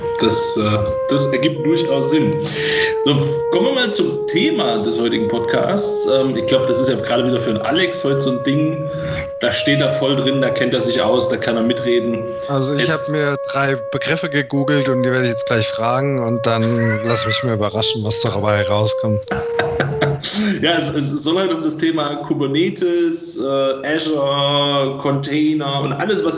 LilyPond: \new Staff \with { instrumentName = "horn" } { \time 4/4 \tempo 4 = 95 ais'4 c''4. ais'4. | a'4 ais'4 gis'2 | ais'4 gis'4 c''4 cis''4~ | cis''2. dis''4 |
cis''4 c''4 cis''2~ | cis''2. c''4 | cis''1 | a'8 ais'8 c''4. ais'4 a'8 | }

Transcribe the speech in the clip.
das, äh, das ergibt durchaus Sinn. So, kommen wir mal zum Thema des heutigen Podcasts. Ähm, ich glaube, das ist ja gerade wieder für den Alex heute so ein Ding. Da steht er voll drin, da kennt er sich aus, da kann er mitreden. Also ich habe mir drei Begriffe gegoogelt und die werde ich jetzt gleich fragen und dann lass mich mal überraschen, was dabei rauskommt. ja, es, es, soll halt um das Thema Kubernetes, äh, Azure, Container und alles, was